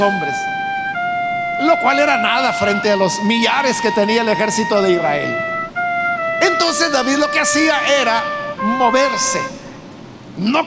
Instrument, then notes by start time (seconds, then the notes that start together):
trumpet
0.00 G5
0.94 F5
2.83 A#5
4.74 E5
5.75 F5
6.17 E5
6.66 D5
8.58 C5